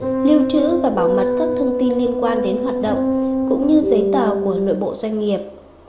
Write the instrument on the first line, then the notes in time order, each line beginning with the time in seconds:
tuba
0.00 C4
0.95 B3
2.86 C4
3.81 G3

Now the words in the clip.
lưu trữ và bảo mật các thông tin liên quan đến hoạt động cũng như giấy tờ của nội bộ doanh nghiệp.